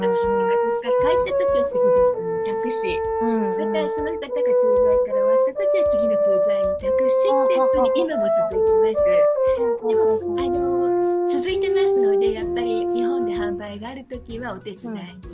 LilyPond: \new Staff \with { instrumentName = "horn" } { \time 4/4 \tempo 4 = 141 ais'2 b'4 cis''4 | b'4 a'2.~ | a'2 b'2 | c''4 d''2. |
c''2. e''4 | a'4 d''4 c''8 ais'8 a'4 | f'2. g'4~ | g'4 f'2. | }